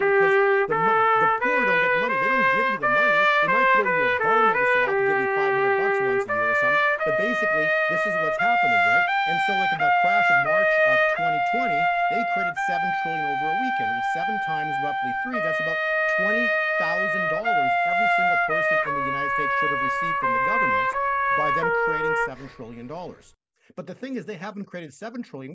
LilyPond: \new Staff \with { instrumentName = "trumpet" } { \time 4/4 \tempo 4 = 86 g'4 a'4 b'4 c''4 | d''4 c''8 b'8 a'8 b'8 g'4~ | g'4 d''4 dis''2 | f''4 g''4 f''4 dis''4 |
f''2 g''2~ | g''2 dis''2~ | dis''4 f''4. dis''8 cis''4~ | cis''4 c''4 cis''4 ais'4 | }